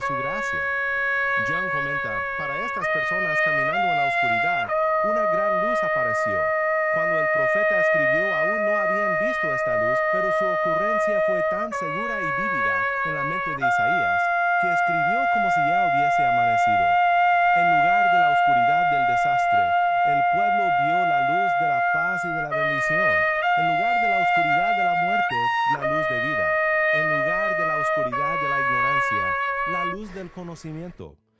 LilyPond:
\new Staff \with { instrumentName = "trumpet" } { \time 4/4 \tempo 4 = 64 cis''2. dis''4 | f''4 dis''2.~ | dis''1~ | dis''8 cis''2 f''4.~ |
f''1~ | f''1 | dis''4 f''2 ais''8 dis''8~ | dis''2 cis''2 | }